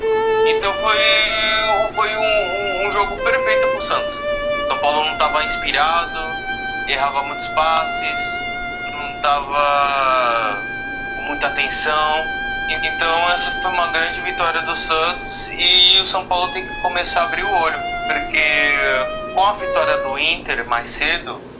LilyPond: \new Staff \with { instrumentName = "violin" } { \time 4/4 \tempo 4 = 95 a'4 d''4 e''4 f''4~ | f''4 c''4 d''2 | f''4 g''2 f''4~ | f''2. g''4~ |
g''1~ | g''1~ | g''2 gis''4 g''4 | f''4 dis''2 cis''4 | }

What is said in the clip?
Então foi, foi um, um jogo perfeito pro Santos. São Paulo não estava inspirado, errava muitos passes, não estava com muita atenção. Então essa foi uma grande vitória do Santos e o São Paulo tem que começar a abrir o olho, porque com a vitória do Inter mais cedo,